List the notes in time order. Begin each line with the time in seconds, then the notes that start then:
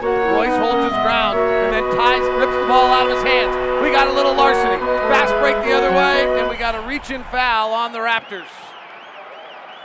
0.00 A#3 F#4 C#5 F#5
0.23 E4
0.42 B3 D#4 D#5
0.68 A#3 C#4
0.88 G#3 B3 E5
1.31 A#3 F#4 C#5
1.72 B3 B4 D#5
4.13 E5
4.34 A#3 C#5 F#5
4.78 B3 B4 D#5
5.01 A3
5.22 G#3 G#4 E5
5.63 A#3 F#4 C#5
5.69 F#5
5.88 F#3
6.10 B3 D#5
6.31 B4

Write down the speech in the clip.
Royce holds his ground and then ties, rips the ball out of his hands. We got a little larceny. Fast break the other way, and we got a reach and foul on the Raptors.